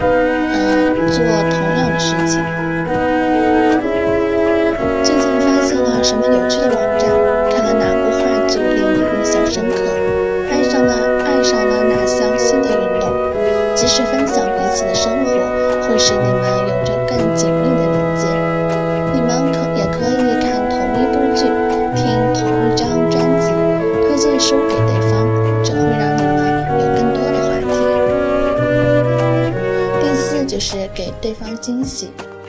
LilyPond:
<<
  \new Staff \with { instrumentName = "flute" } { \time 4/4 \tempo 4 = 63 fis''4 gis''2 fis''4 | e''2 dis''4 e''4~ | e''4 dis''4 cis''4 dis''4~ | dis''2 e''4 fis''8 e''8 |
dis''4. e''2~ e''8~ | e''4 fis''2. | e''4 cis''2 fis''4~ | fis''8 e''8 d''2 cis''4 | }
  \new Staff \with { instrumentName = "horn" } { \time 4/4 b'2.~ b'8 a'8 | gis'4 fis'2 gis'4 | fis'4. gis'8 ais'4 b'4~ | b'2. cis''4 |
b'1~ | b'2 a'4 b'8 a'8 | gis'4 a'2. | fis'2 b'4 ais'4 | }
  \new Staff \with { instrumentName = "cello" } { \time 4/4 dis'4 e'2 dis'4 | e'4 cis'4 b2 | cis'4 dis'8 e'8 fis'2~ | fis'2 gis'4 fis'4~ |
fis'2 gis'2~ | gis'4 dis'8 e'4. dis'4 | e'2. d'4 | cis'4 b8 cis'8 d'8 e'8 fis'4 | }
  \new Staff \with { instrumentName = "tuba" } { \time 4/4 b4 e2 b4 | cis'4 ais4 b4 gis4 | ais4 b4 fis4 b4~ | b4 ais4 gis4 ais4 |
b4 b,4 e2~ | e4 b2 b,4 | e4 a4 a,4 d4 | ais4 b4 b,4 fis4 | }
>>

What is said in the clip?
嗯，做同样的事情。最近发现了什么有趣的网站？看了哪部话剧令你印象深刻？爱上了爱上了哪项新的运动？及时分享彼此的生活，会使你们有着更紧密的连接。你们可也可以看同一部剧，听同一张专辑。推荐书给对方，这会让你们有更多的话题。第四就是给对方惊喜，